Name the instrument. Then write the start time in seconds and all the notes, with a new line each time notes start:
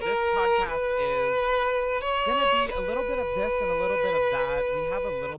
violin
0.00 A#4
0.68 B4
2.01 C#5
2.69 B4